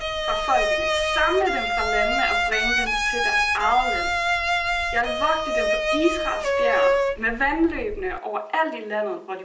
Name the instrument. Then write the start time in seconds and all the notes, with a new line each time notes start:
violin
0.00 D#5
1.46 F5
2.51 F#5
2.86 G#5
3.60 F5
5.04 D#5
6.44 C#5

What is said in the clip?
fra folkene, samle dem fra landene og bringe dem til deres eget land. Jeg vil vogte dem på Israels bjerg med vandløbene over alt i landet, hvor de